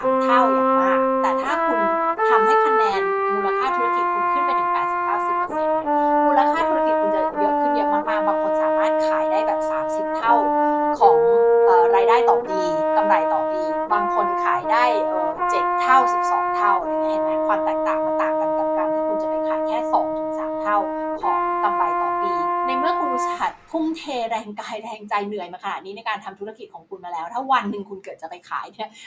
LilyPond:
\new Staff \with { instrumentName = "trombone" } { \time 4/4 \tempo 4 = 82 c'2 e'4 a'4 | g'4 f'2~ f'8 dis'8 | d'4 dis'4 d'4 dis'4~ | dis'2 d'4 ais4~ |
ais4 dis'2 f'4 | dis'4 f'2 dis'4~ | dis'1~ | dis'4 f'2. | }